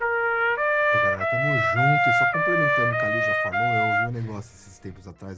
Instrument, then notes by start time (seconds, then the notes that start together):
trumpet
0.00 A#4
0.56 D5
1.19 E5
1.75 F5
2.33 D5
2.91 D#5
3.52 F5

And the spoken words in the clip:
Pô, galera, tamo junto. E só complementando o que a Lídia falou, eu ouvi um negócio esses tempos atrás